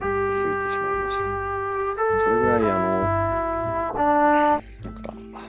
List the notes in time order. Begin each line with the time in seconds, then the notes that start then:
0.00 G4
1.97 A4
2.62 E4
3.97 D4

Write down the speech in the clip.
過ぎてしまいました。それぐらい、あの、なんか、